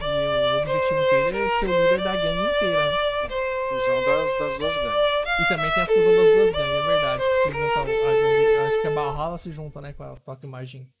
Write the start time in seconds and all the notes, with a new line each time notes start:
0.00 D5
0.66 C5
1.32 A#4
1.66 C5
1.98 D5
3.29 C5
4.60 D5
5.25 F5
5.56 E5
5.88 A4
6.53 D5
7.17 C5
7.53 A#4
7.86 A4